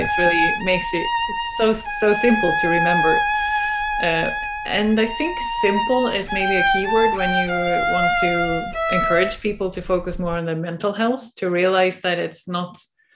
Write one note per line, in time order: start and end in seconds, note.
0.00 0.60 G#5
0.60 1.85 A#5
1.85 4.97 G#5
4.97 6.22 A#5
6.27 6.39 G#5
6.39 6.84 G5
6.84 7.15 A5
7.18 7.48 G5
7.48 8.73 F5
8.74 9.36 E5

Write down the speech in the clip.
It's really makes it so so simple to remember. Uh, and I think simple is maybe a keyword when you want to encourage people to focus more on their mental health, to realize that it's not